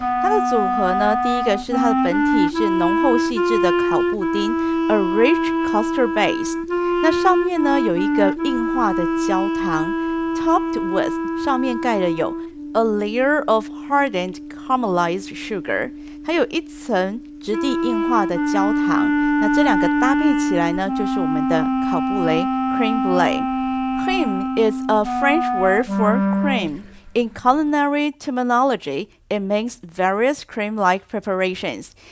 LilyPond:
\new Staff \with { instrumentName = "clarinet" } { \time 4/4 \tempo 4 = 72 b2 c'8 d'8 e'4 | f'4 e'2. | f'4 e'8 d'8 e'2~ | e'2. d'4~ |
d'1~ | d'4 e'4 d'2~ | d'4 c'2.~ | c'2 b4 g4 | }